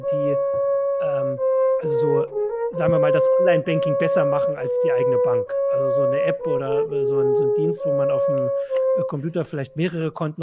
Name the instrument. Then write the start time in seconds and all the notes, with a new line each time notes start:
horn
0.00 C#5
1.37 C5
1.81 A#4
2.31 G#4
2.49 A#4
2.73 C5
3.64 C#5
4.57 B4
5.46 C#5
6.39 B4
6.65 A4
6.88 G#4
7.77 C#5
8.68 C5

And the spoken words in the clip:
die ähm, also so, sagen wir mal, das Online-Banking besser machen als die eigene Bank. Also so eine App oder so ein, so ein Dienst, wo man auf dem äh, Computer vielleicht mehrere Konten